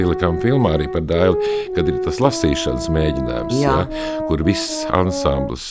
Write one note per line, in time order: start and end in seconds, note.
0.00 1.06 F#4
1.10 1.65 G#4
1.65 2.19 F#4
2.19 3.83 E4
3.83 4.38 D#4
4.41 4.67 E4
4.67 4.94 D#4
4.96 5.50 C#4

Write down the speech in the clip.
ielikām filmā arī par dēlu, kad ir tas lasīšanas mēģinājums, Jā. jā. kur viss ansamblis